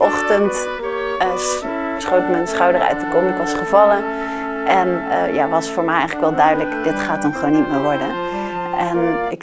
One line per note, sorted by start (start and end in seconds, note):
0.00 0.40 D4
0.00 0.80 F#4
0.00 0.41 A4
0.00 0.81 D5
0.41 0.77 B3
0.41 0.82 B4
0.77 1.17 A#3
0.77 1.20 G4
0.77 1.22 C#5
0.77 1.23 C#5
1.20 1.61 B3
1.20 1.61 F#4
1.20 1.61 B4
1.20 1.60 D5
1.60 2.01 C#4
1.60 2.01 E4
1.60 6.47 A4
1.60 2.01 E5
2.01 2.42 D4
2.01 2.43 D4
2.01 2.44 F#5
2.44 2.85 A3
2.44 2.85 C#4
2.44 2.85 E5
2.85 3.05 D3
2.85 3.65 D4
2.85 3.66 F#5
3.05 3.25 E3
3.25 3.45 F#3
3.45 3.64 D3
3.64 6.07 A3
3.64 6.07 C#4
3.64 6.08 E5
6.07 7.28 D4
6.07 6.27 D4
6.07 6.48 F#5
6.31 6.49 C4
6.49 6.69 B3
6.49 7.30 B4
6.49 8.10 G5
6.69 6.89 A3
6.89 7.30 G3
7.31 7.51 C4
7.31 7.51 E4
7.31 8.93 C5
7.51 7.68 D4
7.51 7.70 F4
7.68 7.89 E4
7.68 7.90 G4
7.90 8.12 C4
7.90 8.09 E4
8.09 8.31 F3
8.09 9.31 F4
8.09 8.91 A5
8.31 8.51 G3
8.51 8.92 F3
8.92 9.32 A#3
8.92 9.32 D5
8.92 9.32 F5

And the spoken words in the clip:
ochtend, schoot mijn schouder uit de kom. Ik was gevallen. En eh, ja, was voor mij eigenlijk wel duidelijk, dit gaat hem gewoon niet meer worden. En ik